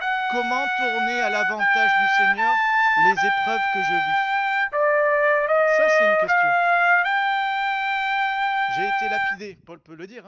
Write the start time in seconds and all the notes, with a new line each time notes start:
0.00 F#5
1.58 G5
2.37 A5
3.16 G5
4.72 D5
5.48 D#5
6.27 F5
7.04 G5